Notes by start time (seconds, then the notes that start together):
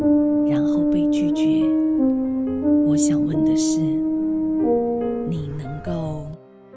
0.00 D4
1.31 D#4
1.97 C4
2.62 D4
3.32 D#4
4.63 A#3